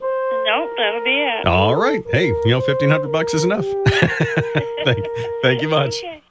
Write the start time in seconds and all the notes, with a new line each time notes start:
0.00 C5
0.50 A#4
1.53 A4
2.05 A#4
2.55 C5
3.05 A#4
3.54 G4
4.07 A#4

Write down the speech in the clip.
Nope, that'll be it. All right. Hey, you know, 1500 bucks is enough. thank, thank you much.